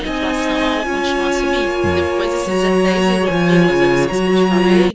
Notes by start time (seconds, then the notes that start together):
0.00 D#4 D#5 G#5
0.06 C4
0.84 C#4 F4 C#5
1.64 A#3
2.45 F#3 F#4 A#5
3.26 F3 F4 G#5
3.68 C#3
4.07 F#3 F#4 A#5
4.51 F4